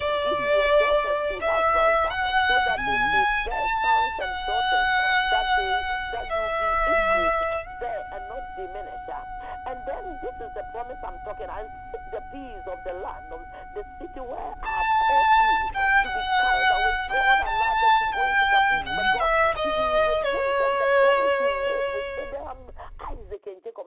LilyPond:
\new Staff \with { instrumentName = "violin" } { \time 4/4 \tempo 4 = 86 d''2 e''4 fis''4 | gis''4 a''4 fis''2~ | fis''4 e''2 fis''4~ | fis''1~ |
fis''1~ | fis''4 a''4. g''8 fis''4~ | fis''8 g''8 a''4 g''4 fis''8 e''8 | dis''4 cis''2. | }